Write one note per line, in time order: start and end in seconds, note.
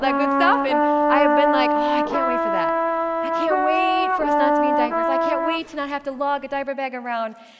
0.00 0.68 C#4
0.68 2.09 D4
2.13 3.49 E4
3.49 4.20 F#4
4.21 4.90 D4
4.90 5.61 E4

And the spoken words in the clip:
that good stuff. And I have been like, oh, I can't wait for that. I can't wait for us not to be in diapers. I can't wait to not have to lug a diaper bag around.